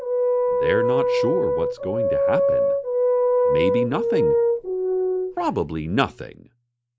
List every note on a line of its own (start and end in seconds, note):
0.00 1.76 B4
1.77 2.83 C#5
2.83 3.89 B4
3.90 4.61 A#4
4.64 5.34 F#4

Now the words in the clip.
They're not sure what's going to happen. Maybe nothing. Probably nothing.